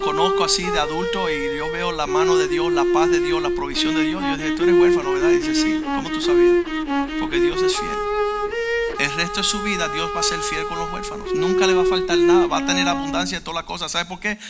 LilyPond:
\new Staff \with { instrumentName = "viola" } { \time 4/4 \tempo 4 = 144 g'4. gis'8 ais'2~ | ais'4 fis'4 f'2~ | f'4 dis'4 cis'8 dis'8 f'4 | fis'8 f'8 dis'4 cis'8 dis'8 f'4 |
dis'8 cis'8 dis'8 f'8 fis'8 gis'4.~ | gis'8 ais'4 gis'2~ gis'8~ | gis'2. fis'4~ | fis'4 f'4 cis'2 | }